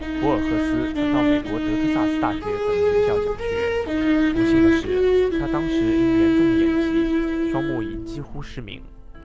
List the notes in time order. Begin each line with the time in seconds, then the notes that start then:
0.00 D#4
0.95 D4
1.44 D#4
2.41 G#4
3.38 A#4
3.86 D#4
4.34 E4
4.83 F#4
5.31 E4